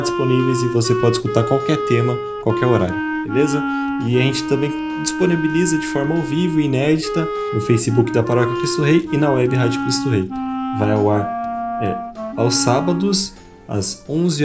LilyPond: \new Staff \with { instrumentName = "clarinet" } { \time 4/4 \tempo 4 = 146 f'2 fis'4 gis'4~ | gis'2 f'4 dis'4 | cis'2 dis'2~ | dis'1~ |
dis'4 gis'2 cis'8 dis'8 | f'2 dis'4 cis'4~ | cis'4 c'2 ais4~ | ais4. a8 cis'2 | }